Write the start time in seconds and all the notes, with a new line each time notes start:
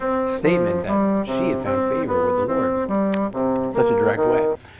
0.00 C4
0.43 F3
0.87 G3
1.25 C3
1.64 C4
2.07 B3
2.47 C4
2.88 G3
3.32 C3
3.73 A#3
4.15 D#3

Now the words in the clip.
statement that she had found favor with the Lord in such a direct way.